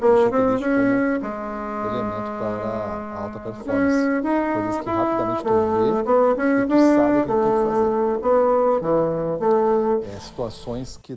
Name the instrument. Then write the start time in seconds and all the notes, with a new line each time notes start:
bassoon
0.00 A#3
0.30 C4
0.59 C#4
1.22 G#3
3.65 C#4
4.23 D#4
4.85 E4
5.44 A3
6.05 B3
6.36 C#4
6.68 D4
7.27 A3
8.21 B3
8.80 E3
9.39 A3